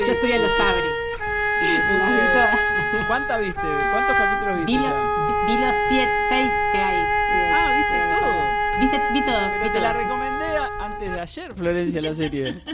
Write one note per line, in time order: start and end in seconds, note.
0.00 1.17 A#4
1.19 3.55 G#4
3.55 4.71 G4
4.71 11.18 G#4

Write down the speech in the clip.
y- yo estoy a los Sabri. Y Me puse-. ¿Cuántas viste? ¿Cuántos capítulos viste Vi, lo- ya? vi- vi los siete, seis que hay. eh, Ah, ¿viste eh, todo? la- Viste, vi todos. Pero vi te la recomendé antes de ayer, Florencia, la serie.